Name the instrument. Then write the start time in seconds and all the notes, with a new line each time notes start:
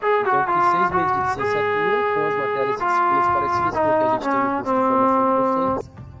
trombone
0.01 G#4
0.25 F#4
0.47 F4
0.91 F#4
1.39 G#4
2.79 F4
3.74 D#4
4.21 C#4
4.64 C4